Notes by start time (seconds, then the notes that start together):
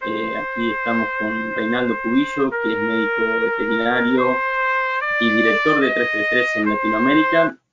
0.01 C5
2.50 A#4
4.17 C5
5.01 D5
5.80 D#5
6.65 C5